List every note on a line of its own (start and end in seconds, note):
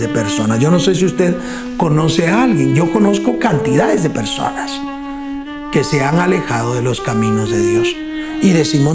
0.00 0.47 D4
0.47 0.96 C#4
1.02 1.98 B3
1.98 3.47 E4
3.47 3.96 A3
3.97 5.45 C#4
5.45 6.94 D4
6.97 7.45 G4
7.45 7.92 F4
7.92 8.91 D#4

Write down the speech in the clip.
de personas. Yo no sé si usted conoce a alguien. Yo conozco cantidades de personas que se han alejado de los caminos de Dios. Y decimos